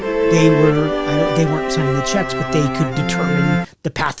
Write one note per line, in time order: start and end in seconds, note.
0.00 0.76 A3
0.00 0.73 E4
0.00 0.73 A4
0.00 0.72 C5
0.72 1.45 B3
0.72 1.46 D4
0.72 2.94 G4
0.72 1.45 D5
1.45 2.18 C4
1.45 3.65 C4
1.45 2.91 E5
2.21 2.94 C3
2.91 3.65 F3
2.91 3.65 A4
2.91 3.64 F5